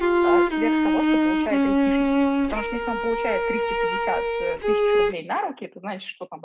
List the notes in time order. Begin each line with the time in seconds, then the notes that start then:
0.00 F4
0.50 D#4
1.50 C#4
2.54 A#4
4.62 G#4